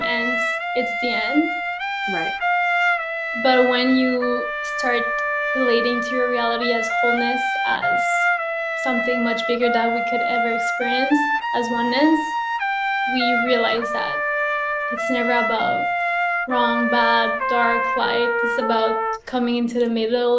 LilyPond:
\new Staff \with { instrumentName = "trumpet" } { \time 4/4 \tempo 4 = 100 e''4 f''2 g''4 | f''4 e''2 d''4~ | d''2. e''8 f''8 | g''4 f''4 e''2 |
f''2 g''8 a''8 ais''4~ | ais''4 g''4 f''8 e''8 d''4~ | d''4 e''4 f''4. d''8~ | d''4 c''4 ais'4 a'4 | }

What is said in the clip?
ends, it's the end. Right. But when you start relating to your reality as wholeness, as something much bigger that we could ever experience as oneness, we realize that it's never about wrong, bad, dark, light. It's about coming into the middle